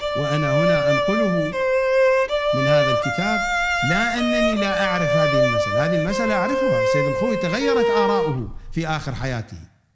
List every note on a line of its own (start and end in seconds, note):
0.00 1.52 D5
1.52 2.28 C5
2.28 3.02 D5
3.02 4.16 F5
4.17 4.55 D#5
4.56 6.08 D5
6.09 7.58 C5
7.58 8.34 A#4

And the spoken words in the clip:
وأنا هنا أنقله من هذا الكتاب لا أنني لا أعرف هذه المسألة. هذه المسألة أعرفها. سيد الخوي تغيرت آراؤه في آخر حياته.